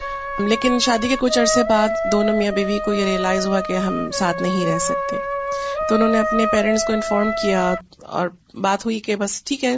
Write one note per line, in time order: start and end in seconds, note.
0.00 1.23 C#5
1.26 1.63 D#5
1.63 2.45 E5
2.47 4.10 D#5
4.10 5.75 C#5
5.75 6.56 D#5
6.56 7.79 E5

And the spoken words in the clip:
لیکن شادی کے کچھ عرصے بعد دونوں میاں بیوی کو یہ ریئلائز ہوا کہ ہم ساتھ نہیں رہ سکتے۔ تو انہوں نے اپنے پیرنٹس کو انفارم کیا اور بات ہوئی کہ بس ٹھیک ہے،